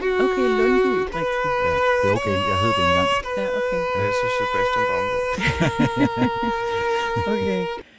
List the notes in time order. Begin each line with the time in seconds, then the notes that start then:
0.00 F#4
1.12 B4
2.15 C#5
3.23 B4
5.38 A#4